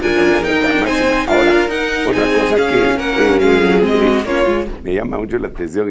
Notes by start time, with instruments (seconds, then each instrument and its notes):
0.00 cello D4, viola F4, violin A#4 G#5
0.42 cello D#4, viola D#4, violin G5
0.64 cello D4
0.84 cello C4, violin C5 G#5
1.26 cello D4, viola F4, violin A#4 F5
1.68 cello D#4, viola D#4, violin F#5
2.12 cello C4, violin G#4 G#5
2.55 viola C#4, cello C#4, violin F5
2.96 cello A#3, violin A#4 F#5
3.39 cello G#3, violin G#4 F5
3.62 cello F#3
3.80 cello G#3, viola C4, violin D#5
4.04 violin F#4
4.24 cello A#3, viola C#4, violin F4 C#5
4.44 cello G#3, viola F4